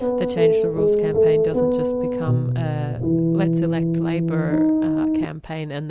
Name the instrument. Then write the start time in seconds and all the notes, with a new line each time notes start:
tuba
0.00 B3
0.36 A3
0.76 G#3
1.14 A3
1.53 B3
2.26 B2
3.02 E3
4.48 D#4